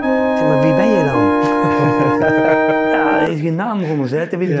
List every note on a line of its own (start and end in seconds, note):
0.00 1.11 C4
0.00 1.09 D#4
0.00 1.09 C5
0.00 2.20 G#5
1.09 2.20 D4
1.09 2.20 F4
1.09 3.27 A#4
2.20 3.02 D#4
2.20 3.27 D#4
2.20 3.27 G5
3.02 3.27 D4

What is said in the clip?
Ik zeg, maar wie ben jij dan? ja, er is geen naam onder zet, dan weet ik Ja.